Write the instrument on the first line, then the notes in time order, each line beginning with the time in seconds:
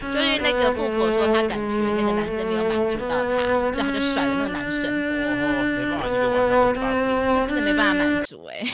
cello
0.01 C#4
0.39 B3
0.75 A3
1.52 G#3
2.26 A3
2.99 B3
3.73 C#4
4.48 D4
6.02 B3
6.75 C4
7.49 D4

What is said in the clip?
就是那个富婆说，她感觉那个男生没有满足到她。所以她就甩了那个男生。哦，没办法，一个晚上二十八次，这真的没办法满足哎。